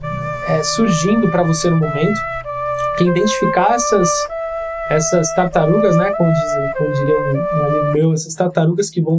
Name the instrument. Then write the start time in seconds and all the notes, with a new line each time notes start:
flute
0.01 D5
1.81 E5
2.44 D5
3.05 C5
3.65 D5
4.28 E5
5.51 D5
6.12 E5
6.74 C5
7.34 D5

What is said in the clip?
é, surgindo para você no momento, que identificar essas essas tartarugas, né, como, diz, como diria um, um, amigo meu, essas tartarugas que vão